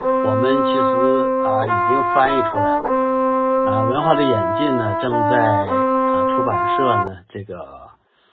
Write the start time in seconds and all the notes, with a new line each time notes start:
0.01 C4
1.67 F4
2.26 E4
2.53 D4
2.86 C4
3.98 E4
5.09 D4
5.68 C4
6.50 F4